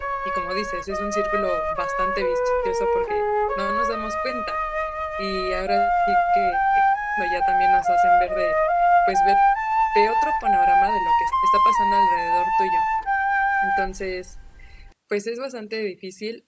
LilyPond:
\new Staff \with { instrumentName = "flute" } { \time 4/4 \tempo 4 = 138 cis''2 dis''2 | cis''4 b'4 ais'4 gis'4 | cis''4 dis''2.~ | dis''4 f''2 g''4 |
gis''4 g''4 f''4 dis''4 | f''4 g''4 a''2 | g''4 ais''4 c'''4 ais''4 | a''2 g''2 | }